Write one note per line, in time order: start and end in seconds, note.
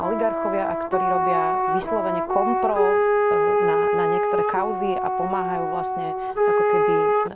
0.00 0.91 E4
0.91 1.82 F#4
1.83 2.28 E4
2.28 2.74 F#4
2.75 4.55 G#4
4.55 6.36 F#4
6.36 7.26 G#4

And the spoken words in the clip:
oligarchovia a ktorí robia vyslovene kompro e, na, na niektoré kauzy a pomáhajú vlastne ako keby